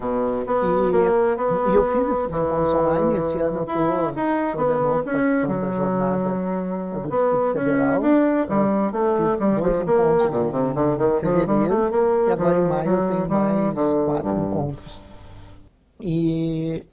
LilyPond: \new Staff \with { instrumentName = "bassoon" } { \time 4/4 \tempo 4 = 131 b,4 b4 ais4 b4~ | b4 e2. | e'4 dis'4 b4 cis'4 | fis2.~ fis8 b8~ |
b8 cis'4 d'4 g4 a8~ | a8 g8 f8 ais4 ais,8 c8 d8 | dis8 f8 g8 a8 ais4 f4 | fis4 g4 d4 g,4 | }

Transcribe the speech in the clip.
E, e eu fiz esses encontros online, e esse ano eu estou tô, tô de novo participando da jornada uh, do Distrito Federal. Uh, fiz dois encontros em fevereiro, e agora em maio eu tenho mais quatro encontros e